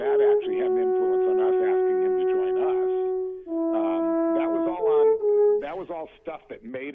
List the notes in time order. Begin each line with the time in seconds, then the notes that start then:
0.00 G#4
0.42 F#4
3.46 E4
4.79 A4
5.20 G#4